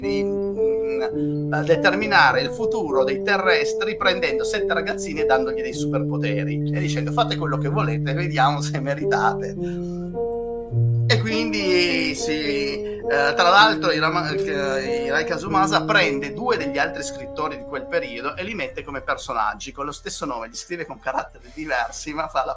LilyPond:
\new Staff \with { instrumentName = "tuba" } { \time 4/4 \tempo 4 = 105 g4 a4 d4 d'8 cis'8 | b8 a8 g4 a4 b8 a8 | g4 a4 d2~ | d2.~ d8. g16~ |
g8. f4 ais4 ais,4 dis'16~ | dis'16 d'8 c'8 ais8 gis4 ais4 dis16~ | dis4 g4 ais4 dis4 | gis4 cis'2. | }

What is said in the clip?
di mh, mm, determinare il futuro dei terrestri prendendo sette ragazzini e dandogli dei superpoteri e dicendo fate quello che volete vediamo se meritate. E quindi si, eh, tra l'altro Hirai Kazumasa prende due degli altri scrittori di quel periodo e li mette come personaggi con lo stesso nome, li scrive con caratteri diversi ma fa la